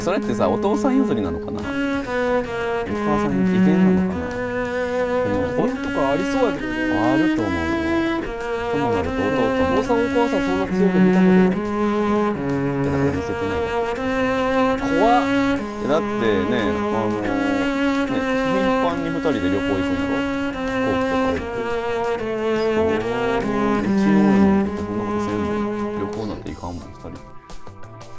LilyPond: \new Staff \with { instrumentName = "cello" } { \time 4/4 \tempo 4 = 73 gis2 cis'8 b8 ais8 gis8 | fis4 b2 cis'4 | dis'4 e'4 ais4 c'4 | cis'4 fis4 gis4 cis4 |
ais4 c'4 cis'4 gis4~ | gis4 cis'4 c'4 cis'4~ | cis'4 c'4 ais4 a4 | ais8 gis8 g4 gis2 | }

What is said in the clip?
それってさ、お父さん譲りなのかな？お母さん譲り、遺伝なのかな？でも遺、伝とかありそうやけどね。あると思うよ。ともなると弟も。お父さんお母さんそんな強いの見たことないからさ。えだから見せてないだけで。怖っ。えだってね、あのーね、頻繁に二人で旅行行くんやろ？飛行機とか降りて。うんそう、うちの親なんかってそんなことせんもん。旅行なんて行かんもん、二人。で